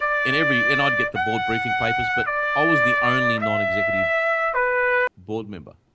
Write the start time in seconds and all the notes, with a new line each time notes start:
0.00 D5
1.14 F#5
2.26 D5
3.41 E5
4.53 B4